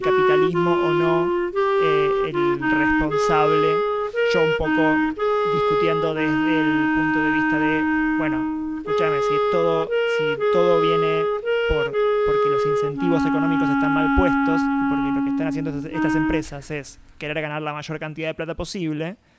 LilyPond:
\new Staff \with { instrumentName = "clarinet" } { \time 4/4 \tempo 4 = 117 fis'4 f'2 g'4~ | g'8 f'8 dis'4 gis'2 | ais'4 dis'4 gis'2 | dis'1~ |
dis'4~ dis'16 gis'2 ais'8.~ | ais'16 gis'2 ais'4 gis'8.~ | gis'4~ gis'16 cis'2~ cis'8.~ | cis'2. dis'4 | }